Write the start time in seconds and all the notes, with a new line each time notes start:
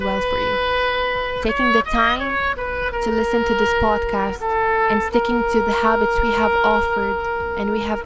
0.00 B4
1.47 C#5
1.85 D#5
2.19 C#5
2.56 B4
2.91 A#4
4.40 A4
5.12 A#4